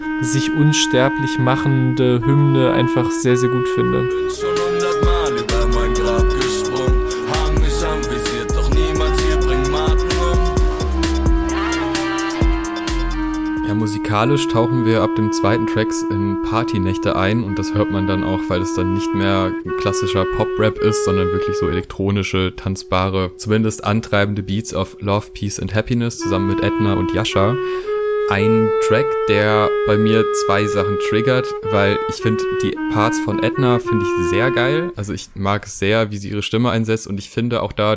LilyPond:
\new Staff \with { instrumentName = "clarinet" } { \time 4/4 \tempo 4 = 55 dis'2 e'4 fis'4 | gis'4 fis'2 gis'4 | fis'2 e'2 | dis'4 e'2. |
dis'4 e'4 fis'4 gis'4 | fis'1 | e'4 fis'8 gis'8 a'4 gis'4~ | gis'4 a'8 fis'8 dis'8 e'16 fis'16 f'4 | }